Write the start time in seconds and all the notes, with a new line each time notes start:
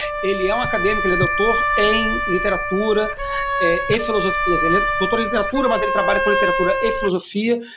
0.00 D5
3.17 C#5
3.98 D5
5.53 C5